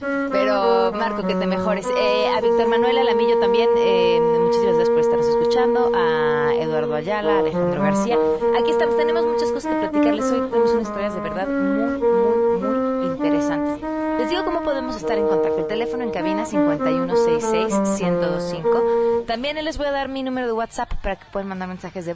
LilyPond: \new Staff \with { instrumentName = "bassoon" } { \time 4/4 \tempo 4 = 100 cis'8 c'8 ais8 gis8 fis4 b4 | ais1~ | ais1 | dis8 f8 g8 dis8 ais2 |
dis'8 d'8 c'8 ais8 gis4 cis'4 | ais4 c'4 d'4 dis'4~ | dis'4 dis2 dis'8 d'8 | c'8 ais8 a8 g8 f4 ais4 | }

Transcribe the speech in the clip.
Pero Marco, que te mejores. Eh, a Víctor Manuel Alamillo también, eh, muchísimas gracias por estarnos escuchando. A Eduardo Ayala, Alejandro García. Aquí estamos, tenemos muchas cosas que platicarles hoy. Tenemos unas historias de verdad muy, muy, muy interesantes. Les digo cómo podemos estar en contacto. El teléfono en cabina 5166-1025. También les voy a dar mi número de WhatsApp para que puedan mandar mensajes de